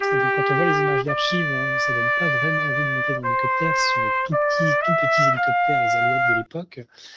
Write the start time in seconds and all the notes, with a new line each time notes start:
0.00 G4
1.07 D5
3.23 C5
4.31 D5
4.82 E5
5.36 F5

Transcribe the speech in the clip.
Donc, quand on voit les images d'archives, hein, ça donne pas vraiment envie de monter dans l'hélicoptère. Ce sont les tout petits, tout petits hélicoptères, les alouettes de l'époque.